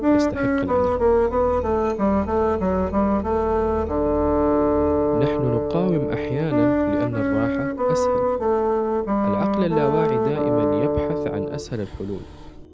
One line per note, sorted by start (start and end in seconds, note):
0.00 0.32 D4
0.33 0.66 C#4
0.66 0.98 B3
0.98 1.29 A#3
1.29 1.62 B3
1.62 1.94 A3
1.98 2.26 G3
2.26 2.58 A3
2.60 2.91 F#3
2.91 3.23 G3
3.23 3.87 A3
3.87 6.45 D3
6.49 7.11 D4
7.11 7.75 C#4
7.76 8.38 B3
8.38 9.03 A3
9.06 9.69 G3
9.69 10.33 A3
10.33 11.62 D3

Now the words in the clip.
يستحق العناء. نحن نقاوم أحيانا لأن الراحة أسهل. العقل اللاواعي دائما يبحث عن أسهل الحلول